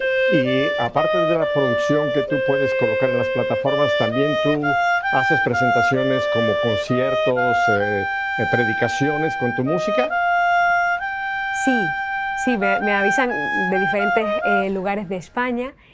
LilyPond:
\new Staff \with { instrumentName = "clarinet" } { \time 4/4 \tempo 4 = 131 c''4 d''4 dis''4 d''4~ | d''4 c''2. | d''4 dis''4 f''4 g''4 | f''4 d''2 dis''4 |
f''4 g''2.~ | g''4 dis''4 f''2 | g''2.~ g''8 f''8 | g''4 gis''4 g''8 f''8 dis''8 f''8 | }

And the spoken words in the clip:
Y aparte de la producción que tú puedes colocar en las plataformas, también tú haces presentaciones como conciertos, eh, eh, predicaciones con tu música. Sí, sí, me, me avisan de diferentes eh, lugares de España